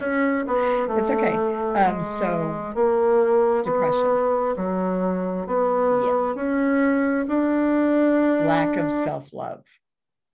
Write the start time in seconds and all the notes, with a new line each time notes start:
0.00 C#4
0.47 B3
0.87 A3
1.85 G#3
2.74 A#3
3.64 B3
4.56 F#3
5.47 B3
6.35 C#4
7.28 D4